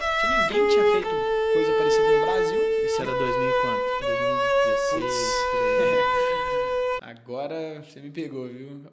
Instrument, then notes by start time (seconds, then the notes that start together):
violin
0.00 E5
0.52 G#4
1.03 A4
3.04 B4
4.01 C#5
5.00 B4